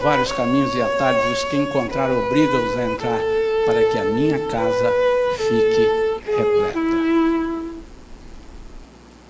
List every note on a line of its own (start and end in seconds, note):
0.00 0.27 B4
0.27 1.89 C#5
1.90 2.98 B4
2.99 4.57 A4
4.57 5.37 B4
5.37 6.18 A4
6.26 6.74 G#4
6.74 7.82 E4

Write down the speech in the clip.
vários caminhos e atalhos, e os que encontrar obriga-os a entrar, para que a minha casa fique repleta.